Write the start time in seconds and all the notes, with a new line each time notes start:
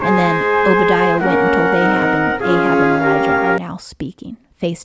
0.00 G#3 G#4 C5 G#5
1.18 A#3 C#4 A#4 F#5
1.76 C4 D#4
2.39 C#4 F4 G#4 F5
3.00 G4 A#4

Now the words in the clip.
And then Obadiah went and told Ahab, and Ahab and Elijah are now speaking face